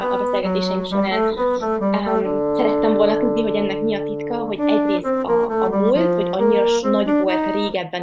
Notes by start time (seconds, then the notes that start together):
0.00 B3
0.43 F#3
0.91 G3
1.09 A3
1.36 B3
1.60 A3
1.79 G3
2.04 A3
2.22 D3
4.57 D4
5.03 C4
5.26 A#3
5.48 A3
5.70 G3
5.93 F3
6.37 A#3
6.82 C4
7.05 D4
7.26 D#4